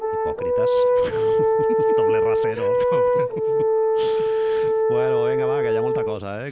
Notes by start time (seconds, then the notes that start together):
0.00 A4
0.38 B4
1.09 A4
2.55 B4
3.29 A4